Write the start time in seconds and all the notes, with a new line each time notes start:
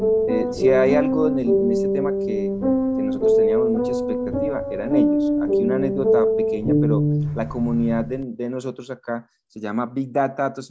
0.00 A3
0.27 B3
0.60 G3
0.87 C4
1.45 G3
2.61 C4
3.20 A3
3.74 B3
4.32 C#4
4.90 D4
5.47 G3
6.03 A3
6.65 D3